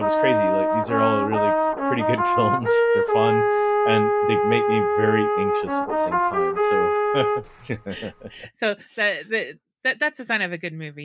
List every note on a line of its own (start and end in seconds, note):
0.00 0.87 D#4
0.87 1.31 C#4
1.33 1.77 D#4
1.77 1.99 C#4
1.99 2.18 D#4
2.18 2.61 F4
2.64 3.07 A#4
3.07 5.66 G#4
5.66 5.88 C#4
5.90 6.11 D#4
6.11 6.33 F4
6.33 6.54 G4
6.56 7.42 G#4